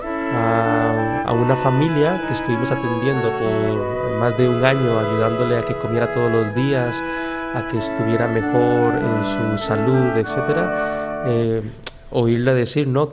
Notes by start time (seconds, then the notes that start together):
0.00 C#4 E4 A4 E5
0.62 D4 F#5
0.94 E4 G5
1.25 D#4 F#4 B4 A5
1.86 E4 G#5
2.20 D#4
2.48 C#4 C#5
2.81 B3
3.10 A3 F#4 F#5
3.43 F#3 E5
3.72 B3 B4 D#5
4.33 E3 G#4 E5
5.92 G#4
6.49 E4 B4 G#5
7.13 E4
7.74 C#4 A4 E5
8.36 D4 F#5
9.00 G3 B4 E5
9.60 A3 C#4 A4
9.92 G4
10.22 D3 A3 F#4 D5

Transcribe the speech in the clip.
a, una familia que estuvimos atendiendo por más de un año, ayudándole a que comiera todos los días, a que estuviera mejor en su salud, etcétera. Eh, oírle decir, ¿no?